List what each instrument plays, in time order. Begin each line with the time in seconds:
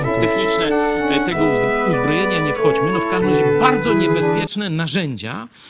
0.00 tuba C#4, saxophone E4, viola A4, trumpet E5
0.66 tuba D4, saxophone D4, trumpet F#5
0.97 saxophone C#4
1.30 tuba G#3, saxophone B3, viola B4, trumpet E5
1.92 trumpet D5
2.55 tuba A3, saxophone C#4, trumpet C#5
2.88 saxophone E4, viola A4
3.20 tuba D3, saxophone F#4, trumpet B4
3.52 saxophone B3
3.83 tuba E3, saxophone E4, viola G#4
4.18 saxophone D4